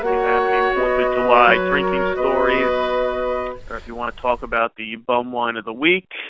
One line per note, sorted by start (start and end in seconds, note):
0.00 0.71 A#3
0.00 3.57 F#4
0.00 1.10 C#5
0.00 0.73 F#5
0.74 1.45 B3
0.74 1.46 D#5
1.10 1.80 B4
1.46 2.16 F#3
1.46 2.15 C#5
1.80 2.15 A#4
2.15 3.57 B3
2.15 3.57 B4
2.15 3.56 D#5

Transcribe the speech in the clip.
If you have any Fourth of July drinking stories, or if you want to talk about the bum wine of the week,